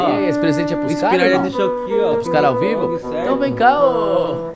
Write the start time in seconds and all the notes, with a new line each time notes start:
0.00 D4
1.12 C#4
1.52 B3
1.88 A#3
2.23 B3
3.01 B2
3.77 E3